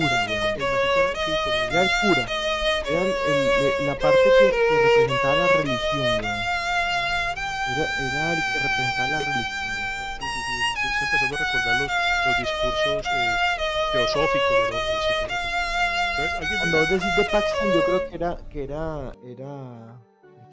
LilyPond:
\new Staff \with { instrumentName = "violin" } { \time 4/4 \tempo 4 = 106 f''8 dis''8 cis''4 dis''4 f''4 | dis''4 cis''2 c''4 | ais'4 cis''4 dis''4 f''4~ | f''4 g''2.~ |
g''2 ais''4 gis''4 | fis''4 f''4 dis''4 f''4 | dis''4 cis''4 dis''4 f''4~ | f''4 fis''4 f''8 dis''8 cis''4 | }